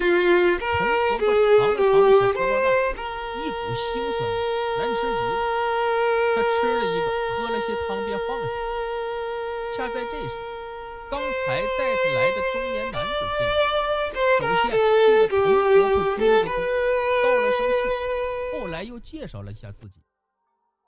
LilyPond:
\new Staff \with { instrumentName = "violin" } { \time 4/4 \tempo 4 = 102 f'4 ais'4 gis'4 g'4 | c''4 ais'2.~ | ais'1~ | ais'1~ |
ais'2. c''4~ | c''2 d''2 | c''8 ais'8 a'4 g'4. a'8 | b'1 | }